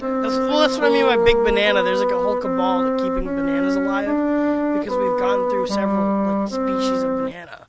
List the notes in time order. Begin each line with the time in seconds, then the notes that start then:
0.00 C4
0.80 A#3
1.63 B3
2.42 C4
3.23 C#4
4.04 D4
4.87 B3
5.68 G3
6.49 C4